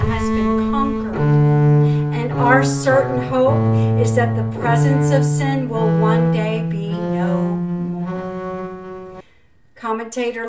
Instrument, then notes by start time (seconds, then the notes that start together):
double bass
0.00 A3
1.16 D3
2.32 C#3
2.88 B2
3.46 A2
4.63 D3
5.75 E3
6.90 F3
8.05 F#3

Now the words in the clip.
has been conquered. And our certain hope is that the presence of sin will one day be no more. Commentator